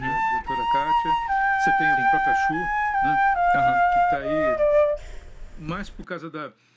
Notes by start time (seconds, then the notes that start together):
0.00 A5
0.46 A#5
1.27 G5
2.52 G#5
2.94 G5
3.35 F5
4.21 D#5
4.57 D5